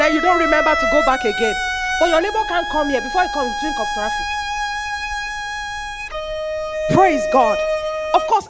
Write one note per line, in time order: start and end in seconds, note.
0.00 1.11 E5
1.11 2.20 F#5
2.20 6.09 G#5
6.11 8.31 D#5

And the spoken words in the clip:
then you don't remember to go back again. But your neighbor can't come here before he comes, think of traffic. Praise God. Of course,